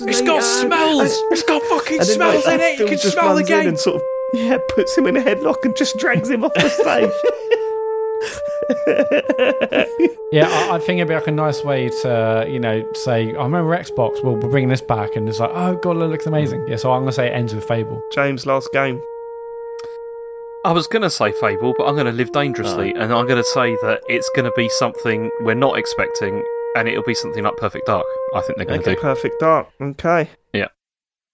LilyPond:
\new Staff \with { instrumentName = "horn" } { \time 4/4 \tempo 4 = 65 g'4 a'8 ais'8 c''4 d''4 | c''2. d''4 | a'4 d''4 c''8 ais'8 a'4~ | a'2. gis'4 |
a'1 | ais'2. a'4 | f'4 b'4 c''4 ais'4~ | ais'2 c''4 ais'4 | }